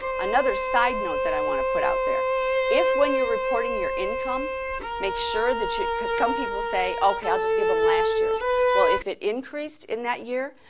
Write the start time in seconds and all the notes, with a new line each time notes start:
0.00 C5
4.82 A#4
7.22 A4
8.40 B4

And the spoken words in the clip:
Another side note that I want to put out there if when you're reporting your income, make sure that you, because some people say, okay, I'll just give them last year's. Well, if it increased in that year,